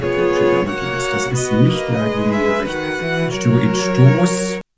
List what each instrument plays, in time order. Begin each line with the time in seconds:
0.00 cello B3, viola F4, violin G#4 C#5
0.65 cello A#3, viola F#4, violin C#5 F#5
1.32 cello B3, violin B4 D#5
1.67 cello A#3
1.99 cello G#3, viola G#4
2.32 violin E5
2.65 cello D#3, viola F#4, violin F#5
3.01 cello E3
3.29 cello F#3, violin A#4 C#5